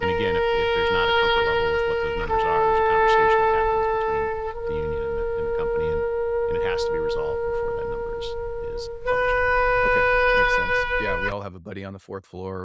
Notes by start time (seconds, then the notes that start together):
0.00 A#4
2.28 A4
4.53 A#4
9.05 B4